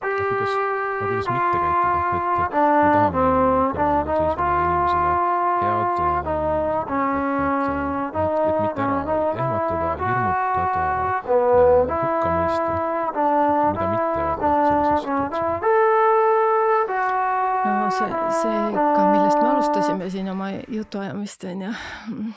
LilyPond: \new Staff \with { instrumentName = "trombone" } { \time 4/4 \tempo 4 = 96 g'2 f'2 | d'4 c'4 d'8 dis'8 f'4~ | f'2 dis'4 cis'4~ | cis'4 dis'4 cis'8 dis'8 e'4 |
fis'2 b4 e'4~ | e'4 d'4 e'4 d'4 | cis'8 e'8 a'2 fis'4~ | fis'4 e'4 d'2 | }